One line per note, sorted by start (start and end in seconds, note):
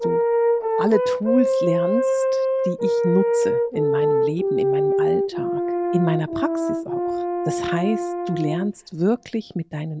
0.00 0.61 A#4
0.61 0.90 A4
0.90 1.22 B4
1.24 2.79 C5
2.79 3.72 A#4
3.74 4.36 A4
4.38 5.31 G4
5.31 6.25 F4
6.26 6.86 E4
6.86 8.74 F4